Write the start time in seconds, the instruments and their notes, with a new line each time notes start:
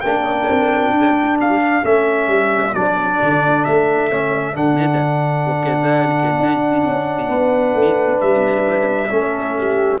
0.00 tuba A#3, trombone D4, horn A#4, trumpet G5
0.49 tuba C4
0.91 tuba D4, horn A4
1.40 trumpet F5
1.83 tuba A3, trombone C#4, trumpet E5
2.27 tuba G3
2.73 tuba F#3, trombone D4, trumpet D5
3.22 tuba D3
3.64 tuba A3, trumpet E5
4.10 trombone C#4
4.53 tuba D3, trombone D4, trumpet F#5
6.39 tuba D4
6.85 tuba C#4
7.28 tuba B3, horn B4
7.74 tuba A3
8.20 tuba G3, trumpet E5
9.09 tuba A3, trombone C#4, horn A4
9.58 horn G4